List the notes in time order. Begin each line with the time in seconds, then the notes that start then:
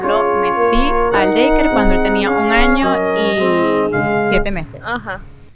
0.00 C#4 F4 G#4 C#5
0.54 A#3 A#4
1.11 D#4 F#5
1.69 C4 G#4
2.25 C#4 F5
2.81 F#3 A#4 D#5
3.36 G#3 C4 G#4
3.90 C#3 G#3 F5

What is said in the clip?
lo metí al daycare cuando él tenía un año y siete meses. ajá.